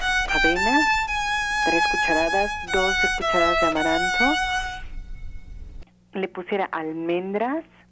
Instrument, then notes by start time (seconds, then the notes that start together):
violin
0.00 F#5
0.28 G5
0.55 A5
1.07 G#5
2.67 F#5
3.21 E5
3.75 F#5